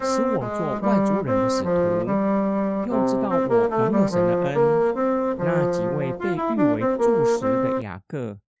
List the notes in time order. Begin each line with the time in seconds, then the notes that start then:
0.00 C4
0.40 G#3
0.81 G3
1.26 C4
1.63 F3
2.05 G3
2.89 C3
3.29 C4
3.48 A#3
3.70 A3
3.91 G3
4.10 F3
4.54 A#3
4.94 C4
5.38 F3
6.18 F4
6.36 E4
6.56 D4
6.80 C4
6.98 A#3
7.40 C4